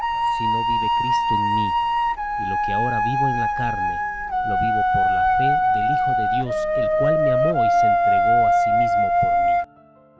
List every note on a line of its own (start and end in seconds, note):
0.00 2.14 A#5
2.16 4.29 G#5
4.29 6.43 F#5
6.45 7.52 D#5
7.52 9.64 F5